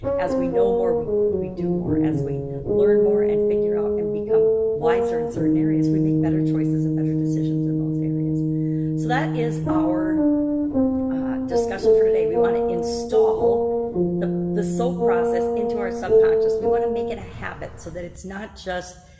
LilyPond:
\new Staff \with { instrumentName = "tuba" } { \time 4/4 \tempo 4 = 112 cis'8 c'8 ais4 gis8 fis8 f8 dis8 | cis4 gis2. | a4 ais4 dis2~ | dis1~ |
dis2 dis'4 d'4 | c'4. ais8 a4 ais4~ | ais8 a8 ais4 f2 | ais2 a4 ais4 | }